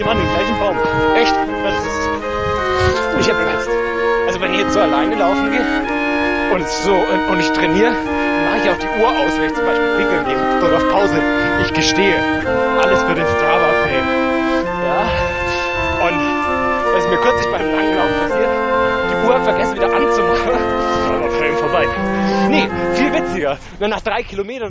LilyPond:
<<
  \new Staff \with { instrumentName = "oboe" } { \time 4/4 \tempo 4 = 82 c''4 ais'4 c''8 cis''8 dis''4 | f''4 cis''4 dis''4 f''8 fis''8 | gis''4 fis''2 gis''4 | g''4 f''4 dis''4 f''4 |
g''4 f''4 g''2 | a''2. ais''4 | g''4 f''2 d''4 | dis''4 cis''4. c''16 ais'16 gis'4 | }
  \new Staff \with { instrumentName = "flute" } { \time 4/4 gis'4. g'8 gis'8 ais'8 c''4~ | c''4 ais'4 gis'2 | ais'1~ | ais'4. gis'8 g'8 c''8 ais'4~ |
ais'4 c''4 d''4 c''4~ | c''2 d''2 | ais'4 c''4 a'4 f'4~ | f'2 g'4 f'4 | }
  \new Staff \with { instrumentName = "cello" } { \time 4/4 dis'2. gis'8 fis'8 | f'2 dis'4 cis'8 dis'8 | f'4 dis'2 f'4 | dis'4 d'4 dis'4 f'4 |
dis'4 c'4 f'4 e'4 | f'1 | dis'8 d'8 c'2 ais4 | c'4 ais4 g4 c'4 | }
  \new Staff \with { instrumentName = "bassoon" } { \time 4/4 gis4 dis4 gis2 | a4 ais4 c'4 cis'4 | d'4 dis'2 d'4 | dis'4 ais4 c'4 d'4 |
dis'4 a4 ais4 c'4 | f4 f'8 e'8 d'8 c'8 ais4 | dis'4 a4 f4 ais4 | a4 ais4 e4 f4 | }
>>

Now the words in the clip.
immer an den gleichen Baum. Echt? Ja, das ist Ich hab, bewusst. also wenn ich jetzt so alleine laufen gehe und so und, und ich trainiere, dann mache ich auch die Uhr aus, wenn ich zum Beispiel pinkeln gehe. Drück auf Pause. Ich gestehe. Alles für den Strava-Fame. Ja. Und das ist mir kürzlich beim langen Lauf passiert. Die Uhr vergessen wieder anzumachen. Frame vorbei. Nee, viel witziger. Nur nach drei Kilometern